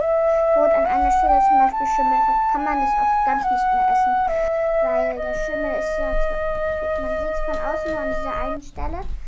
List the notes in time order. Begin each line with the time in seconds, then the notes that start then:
0.00 E5
0.85 F#5
1.27 G5
1.71 A5
2.57 G#5
3.42 F#5
4.28 E5
5.15 D#5